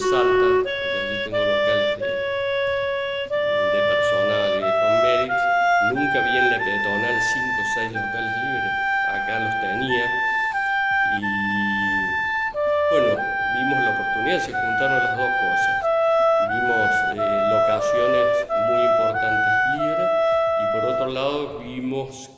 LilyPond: \new Staff \with { instrumentName = "clarinet" } { \time 4/4 \tempo 4 = 91 fis'4 cis''4 d''4 cis''4~ | cis''4 d''2 e''4 | f''4 g''4 a''2 | g''2. a''4 |
g''4 a''2 d''4 | g''2 fis''4 g''4 | e''4 fis''4 e''4 d''4 | e''4 fis''4 e''2 | }